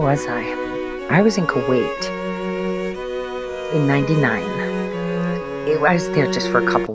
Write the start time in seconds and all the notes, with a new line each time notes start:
0.00 B3 D#4 F#4 B4
0.98 A#3 C#4 C#5
1.47 G#4
1.97 F#3 F#4 A#4
2.93 B3 B4 D#5
3.42 A#3
3.93 G#3 G#4
4.42 F#3
4.92 F3 C#5
5.40 C#3
5.89 F#3 F#4 A#4
6.40 F4